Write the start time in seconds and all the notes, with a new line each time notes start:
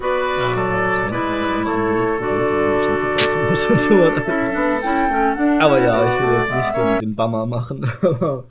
0.00 B3 F#4 B4 D5
0.55 F#3 A4
1.09 G#3 E4 B4
1.64 A3 A4 C#5
2.18 D3 F#4 D5
3.73 D4
4.24 C#4 E4 E5
4.51 B3 D4
4.81 C#4 E4 G5
5.08 A3 C#4
5.34 D4 F#5
5.63 C#4 E4
5.90 B3 F#4 D5
6.21 A3
6.47 G#3 B3 E5
6.73 A#3 C#4 C#5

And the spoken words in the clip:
Äh, und Weihnachten hat man immer am wenigsten Geld, wenn man Geschenke kaufen muss und so. Aber ja, ich will jetzt nicht den, den Bummer machen.